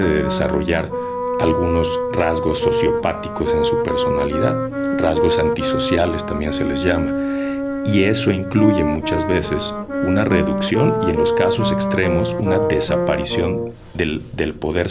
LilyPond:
\new Staff \with { instrumentName = "bassoon" } { \time 4/4 \tempo 4 = 140 fis2 b2~ | b2 ais4 gis4 | ais4 b4 c'4 cis'4 | ais4 c'4 gis4 cis'4~ |
cis'1 | d'4 dis'4 gis4 cis'4 | g4 a4 ais4 g4 | f4 dis4 f4 ais,4 | }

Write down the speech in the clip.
de desarrollar algunos rasgos sociopáticos en su personalidad, rasgos antisociales también se les llama, y eso incluye muchas veces una reducción y en los casos extremos una desaparición del, poder